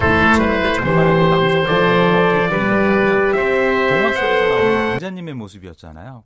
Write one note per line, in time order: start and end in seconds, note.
0.00 0.83 A3
0.00 0.83 E4
0.00 0.38 A4
0.00 1.66 C5
0.38 0.80 B4
0.83 1.66 E3
0.83 1.66 G4
0.83 2.50 C5
1.66 2.49 F3
1.66 2.50 A4
1.66 3.32 D5
2.49 3.33 G3
2.49 4.17 G4
2.49 3.34 B4
3.32 4.16 C4
3.32 4.99 C5
3.32 4.15 E5
4.15 4.57 B3
4.15 4.99 A4
4.15 4.99 F#5
4.59 4.99 A3